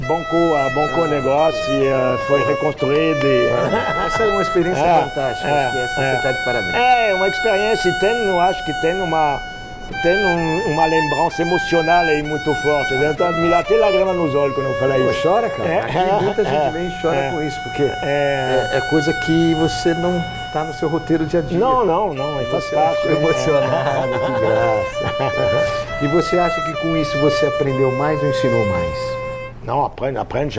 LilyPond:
\new Staff \with { instrumentName = "violin" } { \time 4/4 \tempo 4 = 65 e''4. dis''8 cis''4 d''4 | e''4 fis''2.~ | fis''2~ fis''8. g''8 a''8.~ | a''16 g''4 fis''4 e''8 d''8 cis''8.~ |
cis''4~ cis''16 fis''2~ fis''8.~ | fis''1 | d''2 c''4 d''4 | e''4 d''4 c''2 | }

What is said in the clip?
bancou, bancou ah, o negócio e uh, foi porra. reconstruído. E... Essa é uma experiência é, fantástica, é, acho que essa é, você está de parabéns. É, uma experiência e tem, eu acho que tem uma, tem um, uma lembrança emocional aí muito forte. Ah, então, me dá até lágrima nos olhos quando eu falo Pô, isso. Chora, cara. É, muita gente é, vem e chora com isso, porque é, é, coisa que você não está no seu roteiro dia a dia. Não, não, não, é faz parte. Ficou emocionado, que graça. e você acha que com isso você aprendeu mais ou ensinou mais? Não, aprende, aprende,